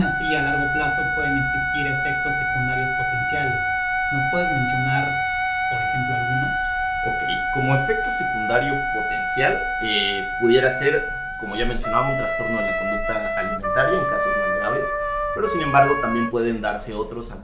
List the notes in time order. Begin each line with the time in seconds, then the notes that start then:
0.00 F#5
11.83 E5
13.62 D5
15.43 C#5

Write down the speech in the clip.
así a largo plazo pueden existir efectos secundarios potenciales. ¿Nos puedes mencionar, por ejemplo, algunos? Ok, como efecto secundario potencial eh, pudiera ser, como ya mencionaba, un trastorno de la conducta alimentaria en casos más graves, pero sin embargo también pueden darse otros a